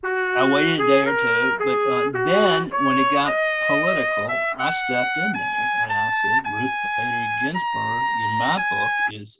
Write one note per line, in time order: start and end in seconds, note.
0.03 0.78 F#4
0.78 1.05 G#4
1.05 1.58 A#4
1.59 2.13 G#4
2.14 2.67 F#4
2.71 3.24 C#5
3.24 4.27 D#5
4.27 4.54 E5
4.59 5.34 F#5
5.34 5.87 G#5
5.89 6.42 A5
6.44 7.51 G#5
7.53 8.57 A#5
8.57 9.10 G#5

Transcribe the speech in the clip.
I waited a day or two, but uh, then when it got political, I stepped in there and I said, Ruth Bader Ginsburg, in my book, is